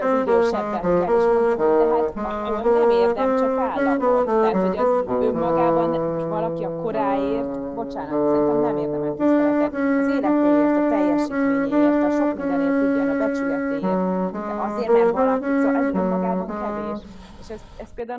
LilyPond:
\new Staff \with { instrumentName = "bassoon" } { \time 4/4 \tempo 4 = 113 c'8 ais8 gis8 f8 ais4 dis4 | gis4 ais4 c'4 cis'8 b8 | a8 fis8 b8 b,8 e2~ | e4 cis2~ cis16 d8.~ |
d4~ d16 d'4 cis'4 d'8.~ | d'4~ d'16 cis'8. d'4~ d'16 cis'8.~ | cis'2 fis4 gis4 | ais8 c'8 cis'4 fis4 gis4 | }